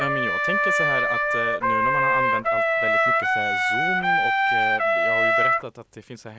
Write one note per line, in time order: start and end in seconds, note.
0.00 1.60 D5
1.61 2.41 C5
2.44 3.22 E5
3.22 4.02 F#5
4.02 4.79 G5
4.79 5.59 E5